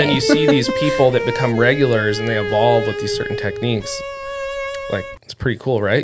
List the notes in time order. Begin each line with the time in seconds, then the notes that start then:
0.00 A#4
0.21 A4
0.63 C5
1.12 A#4
1.54 G#4
3.81 C#5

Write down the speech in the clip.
then you see these people that become regulars and they evolve with these certain techniques. Like it's pretty cool, right?